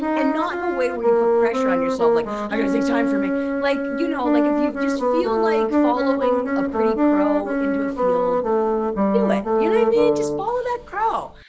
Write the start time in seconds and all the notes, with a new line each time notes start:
0.00 D#4
0.49 F4
1.02 A#3
1.51 C4
1.98 A#3
2.24 G#3
2.49 C#4
4.23 D4
4.73 C#4
4.98 B3
5.23 A3
5.69 D4
5.94 C#4
6.19 B3
6.43 C#4
6.72 A3
6.95 D4
7.44 C#4
7.95 B3
8.42 A3
8.95 G3
9.43 A3
9.93 D3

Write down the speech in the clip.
and not in a way where you put pressure on yourself like i gotta take time for me. Like you know like if you just feel like following a pretty crow into a field do it. You know what I mean? Just follow that crow.